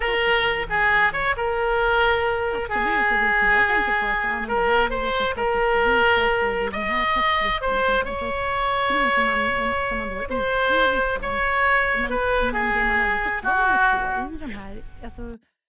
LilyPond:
\new Staff \with { instrumentName = "oboe" } { \time 4/4 \tempo 4 = 134 ais'4. gis'4 cis''8 ais'4~ | ais'2 gis'2~ | gis'2 ais'4 c''4 | ais'2. dis''4~ |
dis''4 c''4 cis''2~ | cis''2. c''4~ | c''4 cis''2 b'4 | gis'2 fis'2 | }